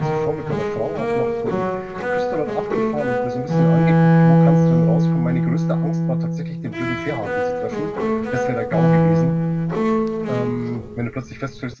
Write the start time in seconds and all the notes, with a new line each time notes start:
0.00 D#3
0.50 G#3
0.97 A#3
1.50 F#3
2.01 B3
2.46 G#3
2.73 A3
2.98 B3
3.48 E3
6.72 E4
7.25 B3
7.71 G#3
8.00 A3
8.24 B3
8.71 E3
9.75 A3
10.24 G#3